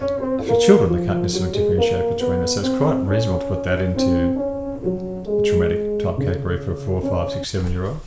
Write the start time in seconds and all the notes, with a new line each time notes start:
0.00 C#4
0.21 C4
0.48 A#3
0.89 F3
1.33 F#3
1.53 G#3
1.78 A#3
2.19 B3
2.62 C4
3.07 C#4
3.96 C4
4.36 C#4
4.84 F#3
5.26 G#3
6.17 C#3
7.02 C#4